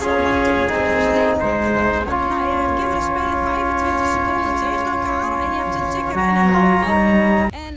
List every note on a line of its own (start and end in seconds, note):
0.00 0.68 C#4
0.00 0.68 F4
0.00 1.37 G#4
0.00 0.70 C#5
0.68 1.39 C4
0.68 2.05 D#4
0.68 6.15 G#5
1.39 2.07 G#3
1.39 2.05 C5
2.05 6.14 C#4
2.05 6.15 F4
2.05 7.50 C#5
6.14 6.82 F#3
6.14 6.49 F#4
6.14 7.50 A#5
6.52 6.86 F4
6.83 7.50 G3
6.83 7.50 D#4